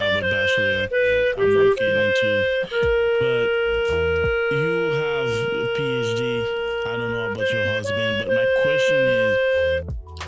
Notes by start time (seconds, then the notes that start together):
0.00 D5
0.21 C5
0.91 B4
1.37 G4
1.76 C5
2.70 A#4
7.38 C5
7.83 C#5
8.26 C5